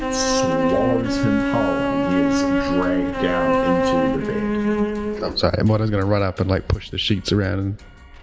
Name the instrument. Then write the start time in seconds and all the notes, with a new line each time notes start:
cello
0.00 C4
1.04 C#4
3.13 C4
4.20 G#3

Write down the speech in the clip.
swallows him whole, and he is dragged down into the bed. I'm sorry. Moda's going to run up and like push the sheets around and